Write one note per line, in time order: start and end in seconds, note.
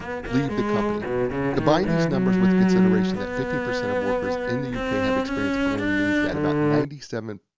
0.00 0.23 B3
0.26 0.49 A#3
0.49 1.01 G#3
1.05 1.30 B2
1.30 1.56 C#3
1.56 1.83 D#3
1.86 2.11 E3
2.11 3.14 F#3
3.14 4.72 B3
4.74 5.26 C4
5.26 5.78 C#4
5.78 6.31 D4
6.32 6.85 D3